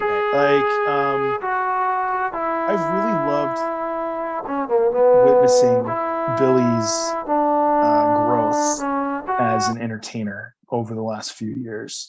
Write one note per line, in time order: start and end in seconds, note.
0.00 1.40 G#4
1.41 2.32 F#4
2.32 4.43 E4
4.47 4.68 C#4
4.68 4.90 A#3
4.90 5.84 B3
5.87 7.25 E4
7.25 8.77 D4
8.77 9.24 C#4
9.27 9.73 F#4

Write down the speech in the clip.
Right. Like um I've really loved witnessing Billy's uh growth as an entertainer over the last few years.